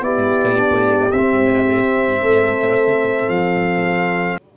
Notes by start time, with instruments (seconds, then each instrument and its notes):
0.00 tuba B3, trombone E4, horn G4, trumpet D5
0.56 trombone D4
1.11 tuba C4, trombone C4, trumpet E5
2.21 tuba A3, horn A4
3.28 tuba F3, trumpet F5